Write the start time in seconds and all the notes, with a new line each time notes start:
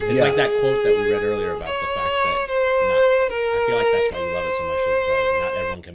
0.00 G#4
1.66 C#5
2.48 C5
3.29 A#4
4.13 C5